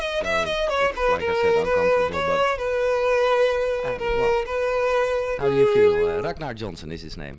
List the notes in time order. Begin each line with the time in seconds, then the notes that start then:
0.00 D#5
0.24 E5
0.45 D#5
0.69 C#5
0.95 B4
1.19 A#4
1.64 B4
2.12 C#5
2.58 B4
3.98 A#4
4.46 B4
5.39 G#4